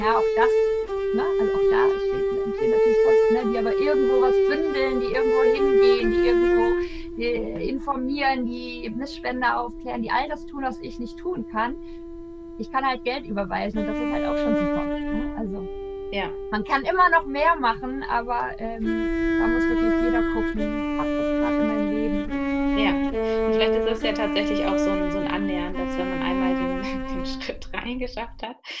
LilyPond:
\new Staff \with { instrumentName = "viola" } { \time 4/4 \tempo 4 = 70 a'4 g'2 a'4 | g'2 a'8 g'8 f'4 | e'1~ | e'1 |
d'2 g'2~ | g'2 e'2 | d'2 cis'4 a4 | d'2 c'2 | }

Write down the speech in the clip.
Ja, auch das Ne? Also auch da steht, entstehen natürlich Kosten, ne? die aber irgendwo was bündeln, die irgendwo hingehen, die irgendwo die informieren, die Missspender aufklären, die all das tun, was ich nicht tun kann. Ich kann halt Geld überweisen und das ist halt auch schon super. Ne? Also ja. man kann immer noch mehr machen, aber ähm, da muss wirklich jeder gucken, passt das gerade in mein Leben? Ja, und vielleicht ist es ja tatsächlich auch so ein, so ein Annähern, dass wenn man einmal den, den Schritt reingeschafft hat